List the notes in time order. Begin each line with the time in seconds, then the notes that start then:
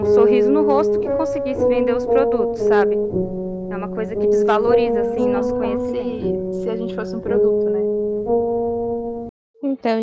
0.00 G#3
1.05 C#4
1.58 B3
2.06 A#3
2.58 G#3
3.12 F#3
4.14 G#3
4.67 A#3
5.16 B3
6.22 F#3
7.26 G#3
8.26 A#3